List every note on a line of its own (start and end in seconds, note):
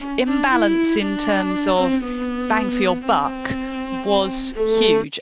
0.00 0.24 C#4
0.27 0.51 D4
0.51 1.00 E4
1.00 1.76 D4
1.76 2.00 C4
2.00 3.01 B3
3.01 4.53 C4
4.55 5.04 A3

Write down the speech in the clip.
imbalance in terms of bang for your buck was huge.